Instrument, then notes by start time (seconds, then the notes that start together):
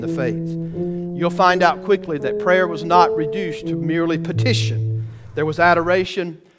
tuba
0.00 E3
0.74 F3
1.46 F#3
2.19 G#3
2.90 A3
3.62 E3
4.33 A2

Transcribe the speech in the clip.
the faith. You'll find out quickly that prayer was not reduced to merely petition. There was adoration,